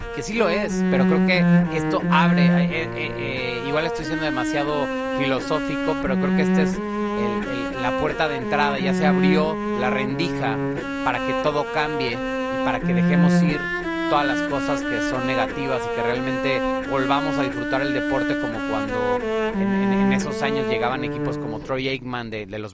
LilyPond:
\new Staff \with { instrumentName = "cello" } { \time 4/4 \tempo 4 = 89 ais8 gis8 fis4 f8 dis8 f4 | ais,4 ais4 dis'4 c'4 | cis'4 fis4 gis4 cis'8 c'8 | ais8 gis8 fis4 gis4 cis4 |
cis'8 c'8 ais4 c'4 f4 | f'8 e'8 d'8 cis'8 d'8 c'8 ais4 | c'4 cis'4 d'4. cis'8 | b8 a8 g4 a4 d4 | }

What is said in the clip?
que sí lo es, pero creo que esto abre, eh, eh, eh, igual estoy siendo demasiado filosófico, pero creo que esta es el, el, la puerta de entrada, ya se abrió la rendija para que todo cambie y para que dejemos ir todas las cosas que son negativas y que realmente volvamos a disfrutar el deporte como cuando en, en, esos años llegaban equipos como Troy Aikman de, de, los